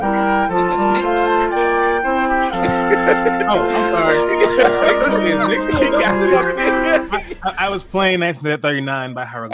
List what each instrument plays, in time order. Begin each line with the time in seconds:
0.00 bassoon G3, clarinet E4, oboe A#4, flute G5
0.48 bassoon F3, clarinet F4, oboe A4, flute A5
0.76 bassoon G3, oboe A#4
0.99 bassoon A3, oboe C5, flute F5
1.26 flute A5
1.50 bassoon A#3, oboe D5, flute G5
2.01 bassoon C4, clarinet E4, oboe C5
2.28 oboe G4
2.49 bassoon F3, clarinet C4, oboe A4, flute F5
3.52 bassoon A3, clarinet F4, oboe C5
4.03 bassoon A#3, oboe A#4, flute D5
4.26 flute D#5
4.58 flute D5
4.80 bassoon G#3
5.04 bassoon G3, clarinet D#4, flute D#5
5.30 flute D5
5.54 bassoon G#3, flute C5, oboe C5
5.80 clarinet E4, oboe A#4
6.03 bassoon G3, clarinet F4, oboe G#4
6.32 bassoon F3
6.55 bassoon C4, clarinet E4, oboe G4